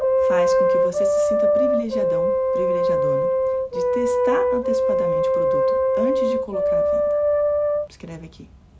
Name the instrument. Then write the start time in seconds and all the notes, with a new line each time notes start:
horn
0.00 C5
0.93 D5
1.89 C5
3.72 B4
4.63 C5
6.52 D5